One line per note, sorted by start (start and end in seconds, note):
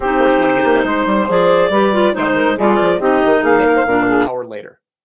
0.00 0.63 C4
0.00 1.28 D#4
0.00 0.85 G4
0.00 1.30 C5
0.64 0.83 A#3
0.83 1.05 G#3
0.83 1.70 C5
1.06 1.27 G3
1.28 1.69 F3
1.28 1.71 G#4
1.28 2.15 D5
1.69 2.12 G3
1.69 1.93 G4
1.69 2.13 B4
1.93 2.13 F4
2.13 2.58 G#3
2.13 2.56 D#4
2.13 2.58 C5
2.13 2.34 C5
2.34 2.55 A#4
2.55 2.80 G3
2.55 3.00 F4
2.55 2.97 G#4
2.55 3.00 D5
2.80 3.00 F3
2.97 3.21 C4
2.97 3.86 D#4
2.97 3.40 G4
2.97 3.43 D#5
3.25 3.42 D#3
3.40 3.85 A#3
3.40 3.62 G#4
3.40 4.28 F5
3.64 3.75 A#4
3.75 3.85 C5
3.85 4.27 A#2
3.85 4.28 D4
3.85 4.06 A#4
4.06 4.27 G#4